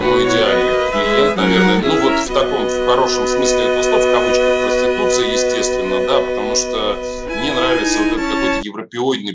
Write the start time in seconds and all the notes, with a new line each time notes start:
0.00 B2 D#4 F#4 B4
0.24 E4 C#5
0.43 B3 F#4 B4 D#5
0.70 A#3
0.91 G#3 G#4 E5
1.35 F#3 C#4 A#4 F#5
1.60 D#4
1.82 C#4 E4 G#4 E5
2.03 A#4
2.26 B3 F#4 B4 D#5
7.27 E4 G#5
7.73 D#4
8.15 C#4 C#5 A5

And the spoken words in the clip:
мой идеальный клиент, наверное. Ну, вот в таком, в хорошем смысле этого слова, в кавычках, проституция, естественно, да, потому что мне нравится вот этот какой-то европеоидный